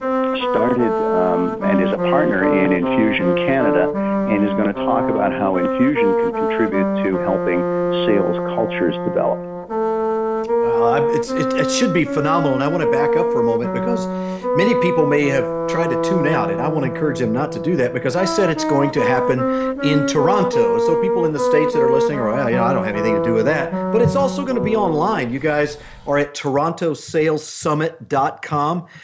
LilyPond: \new Staff \with { instrumentName = "bassoon" } { \time 4/4 \tempo 4 = 76 c'8 b8 a4 g8 f8 d8 c8 | f8 d8 g4 c4 c'8 ais8 | a8 g8 f2.~ | f16 a4 ais4 c'4 cis'8.~ |
cis'16 ais4 fis4 b4 e8.~ | e2. e'8 dis'8 | b8 c'8 cis'8 b8 ais4 b8 ais8 | gis8 fis8 e4 fis4 b,4 | }